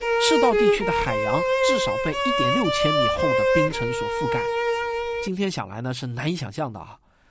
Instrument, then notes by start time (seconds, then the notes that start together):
violin
0.00 A#4
0.51 G#4
0.80 A#4
1.06 C5
2.12 C#5
2.64 D5
3.17 C5
3.71 A#4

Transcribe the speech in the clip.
赤道地区的海洋至少被一点六千米厚的冰层所覆盖。今天想来呢是难以想象的啊，